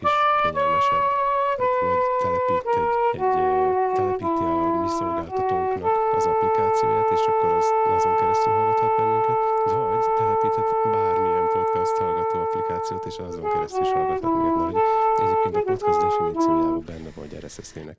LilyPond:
\new Staff \with { instrumentName = "saxophone" } { \time 4/4 \tempo 4 = 114 d''4 cis''2 b'4~ | b'4 ais'4 fis'2 | e'2 fis'4 a'4~ | a'1~ |
a'1~ | a'1~ | a'4. gis'8 fis'4 e'4 | a'4. gis'16 fis'16 gis'4 e'4 | }